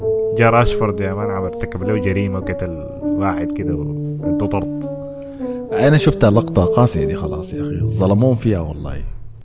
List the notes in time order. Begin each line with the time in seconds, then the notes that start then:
0.00 A3
0.59 G#3
1.18 A#3
1.80 B3
2.41 C#4
3.00 D4
3.59 D3
4.22 D4
4.81 C#4
5.39 B3
5.68 A3
5.98 G3
6.31 E3
6.60 A3
6.94 G3
7.22 F#3
7.51 D3
7.78 A2